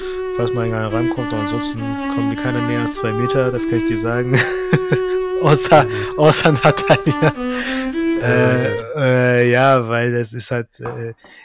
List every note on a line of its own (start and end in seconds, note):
0.00 0.87 F#4
0.90 1.16 E4
1.16 1.75 D4
1.78 2.35 C#4
2.35 2.94 D4
2.95 3.54 G4
3.55 4.11 E4
4.11 6.46 F#4
6.46 7.05 G4
7.06 7.34 D4
7.34 7.64 B3
7.64 7.93 C4
7.93 8.22 E4
8.24 8.53 A4
8.54 8.82 A#4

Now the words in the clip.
falls mal einer reinkommt, aber ansonsten kommen mir keiner näher als zwei Meter, das kann ich dir sagen. außer, außer Natalia. Äh, äh, ja, weil das ist halt, äh,